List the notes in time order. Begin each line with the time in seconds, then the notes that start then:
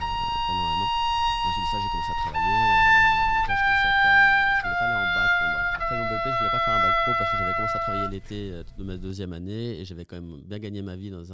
0.00 A#5
2.33 A5
3.48 G5
4.63 F5
5.79 E5